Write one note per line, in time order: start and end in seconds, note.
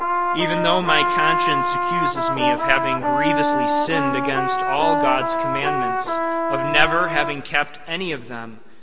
0.00 0.39 F4
0.39 0.82 D#4
0.86 2.15 F4
2.15 2.37 E4
2.37 2.58 D4
2.58 3.01 E4
3.02 3.89 D4
3.90 4.33 C#4
4.35 4.78 F#4
4.79 5.19 D4
5.19 5.62 E4
5.64 6.06 F#4
6.06 7.37 E4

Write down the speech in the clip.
Even though my conscience accuses me of having grievously sinned against all God's commandments, of never having kept any of them,